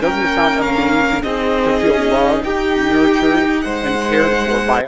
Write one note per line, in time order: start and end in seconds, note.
0.00 1.23 A#3
0.00 1.20 C#4
0.00 1.24 A#4
0.00 0.61 G5
0.61 1.21 F5
1.22 1.81 C4
1.22 4.81 D#4
1.22 2.44 G#4
1.22 2.42 D#5
1.81 2.41 C#4
2.44 3.65 D#4
2.44 3.63 G4
2.44 3.61 G5
3.61 4.81 G#3
3.61 4.81 C5
3.61 4.81 F#5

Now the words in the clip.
doesn't it sound amazing to feel loved, nurtured, and cared for by